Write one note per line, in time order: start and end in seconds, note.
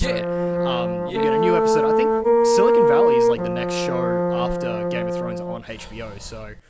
0.00 1.11 F3
1.13 2.23 A3
2.23 3.34 A#3
3.36 5.59 F3